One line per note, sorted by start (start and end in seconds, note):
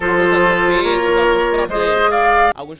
0.00 0.83 F3
0.00 1.69 F4
0.00 0.83 A4
0.00 0.83 C5
0.83 1.67 A#3
0.83 1.68 A#4
0.83 1.68 C#5
1.67 2.52 G#3
1.67 2.52 G#4
1.67 2.10 C5
1.67 2.11 D#5
2.10 2.52 D5
2.10 2.52 F5